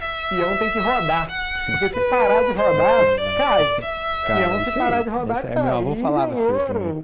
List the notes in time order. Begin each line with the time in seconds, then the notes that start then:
0.00 E5
1.28 F#5
1.92 B4
2.57 C5
3.17 D5
3.81 E5